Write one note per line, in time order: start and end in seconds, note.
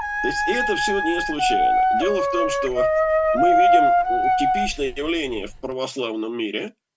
0.00 1.35 G#5
1.36 2.01 F#5
2.01 2.68 C#5
2.73 3.36 D#5
3.36 4.03 F5
4.03 4.70 F#5